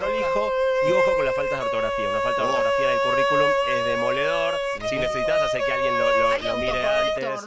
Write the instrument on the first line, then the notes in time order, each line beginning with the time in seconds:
violin
0.00 C5
1.60 C#5
4.81 D#5
5.59 C#5
6.41 D#5